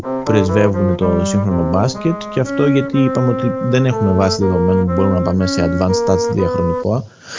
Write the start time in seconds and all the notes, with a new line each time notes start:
0.03 C3
0.25 D3
0.47 E3
0.72 F3
1.00 G3
1.46 C3
1.93 G#3
2.42 C#4
2.91 C4
3.89 A3
4.40 A#3
4.86 C4
5.38 C#4
5.86 A#3
6.37 B3